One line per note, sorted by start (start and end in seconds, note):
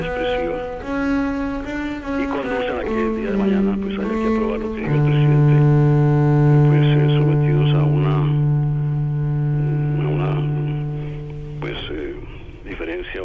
0.00 0.81 B3
0.82 1.63 C#4
1.64 2.01 D4
2.01 2.42 C#4
2.43 2.83 B3
2.86 3.26 A3
3.26 4.03 G3
4.03 4.84 A3
4.86 11.75 D3